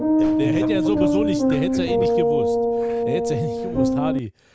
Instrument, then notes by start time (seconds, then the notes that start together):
tuba
0.00 D#4
0.94 D4
1.39 C4
1.86 A#3
3.74 C4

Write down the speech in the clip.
Im Der hätte ja sowieso nicht, der hätte es ja eh nicht gewusst. Der hätte es ja eh nicht gewusst. Hardy,